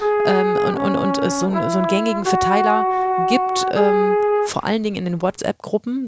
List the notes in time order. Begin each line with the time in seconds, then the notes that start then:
0.00 G#4
0.75 C#4
1.53 E4
2.25 F#4
3.75 G#4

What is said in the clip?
ähm, und, und, und es so, ein, so einen gängigen Verteiler gibt, ähm, vor allen Dingen in den WhatsApp-Gruppen.